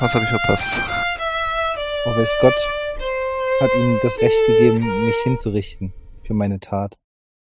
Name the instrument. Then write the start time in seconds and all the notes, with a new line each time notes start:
violin
0.00 F5
0.59 G5
0.88 F5
1.18 E5
1.76 D5
2.99 C5
4.17 A4
4.81 A#4